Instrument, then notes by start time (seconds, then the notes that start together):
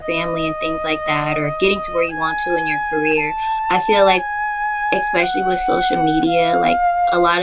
flute
0.00 D#5
2.08 G#5
3.15 A5
4.16 G#5
5.20 F#5
6.25 F5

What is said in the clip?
family and things like that or getting to where you want to in your career i feel like especially with social media like a lot